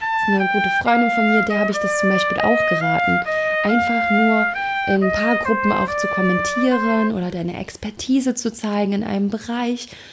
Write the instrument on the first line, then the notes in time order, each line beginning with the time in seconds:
trumpet
0.00 A5
0.39 G5
0.85 F5
1.49 D#5
1.73 D5
2.38 D#5
2.80 F5
3.25 D#5
3.68 F5
4.55 G5
5.01 D#5
5.44 C5
5.87 D5
6.70 C5